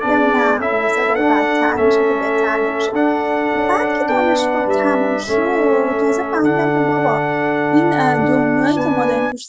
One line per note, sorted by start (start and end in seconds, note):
0.00 0.60 B3
0.00 0.59 D4
0.00 0.58 G#4
0.00 0.58 D5
0.58 1.16 C#4
0.58 1.18 E4
0.58 4.08 A4
0.58 1.15 E5
1.15 1.74 D4
1.15 1.76 D4
1.15 1.73 F#5
1.76 2.92 A3
1.76 2.92 C#4
1.76 2.93 E5
2.92 3.50 D4
2.92 5.26 D4
2.92 4.08 F#5
3.54 4.08 C#4
4.08 4.66 B3
4.08 5.25 B4
4.08 4.37 G5
4.38 4.67 F#5
4.66 5.24 G3
4.66 6.43 E5
5.26 6.42 A3
5.26 6.43 C#4
5.26 8.75 A4
6.42 8.16 D3
6.42 9.32 D4
6.42 8.75 F#5
8.19 8.76 D4
8.75 9.32 B3
8.75 9.32 B4
8.75 9.32 G#5